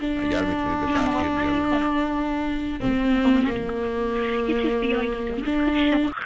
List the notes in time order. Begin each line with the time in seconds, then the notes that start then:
0.00 D4
2.80 C4
3.46 A#3
5.45 D4